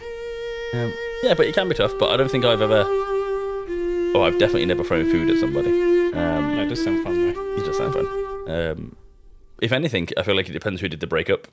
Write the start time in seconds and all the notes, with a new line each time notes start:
0.00 A#4
1.83 G4
3.67 F4
4.92 E4
5.51 F4
6.13 D4
6.75 E4
7.07 F4
7.34 G4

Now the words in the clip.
Um, yeah, but it can be tough. But I don't think I've ever. Oh, I've definitely never thrown food at somebody. Um, That does sound fun though. it does sound fun. Um, if anything, I feel like it depends who did the breakup.